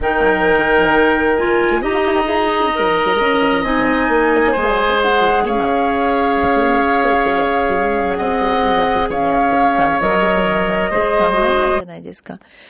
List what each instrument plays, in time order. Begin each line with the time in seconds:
0.00 bassoon D#3, clarinet D#4, oboe A#4, flute G5
1.36 clarinet F4, flute G#5
1.81 bassoon D#4, clarinet G4, oboe D#5, flute A#5
2.24 clarinet G#4
2.74 clarinet A#4
3.20 bassoon C#4
3.63 bassoon C4, clarinet D#4, flute G#5
4.08 bassoon A#3
4.52 bassoon G#3, clarinet G#4, oboe C5
5.01 flute F#5
5.45 bassoon C#4, oboe C#5, flute F5
8.16 bassoon C4, oboe D#5, flute F#5
9.09 bassoon C#4, oboe C#5, flute F5
10.00 bassoon F#3, clarinet A#4, flute D#5
10.90 bassoon G#3, clarinet G#4, oboe C5
11.32 clarinet F#4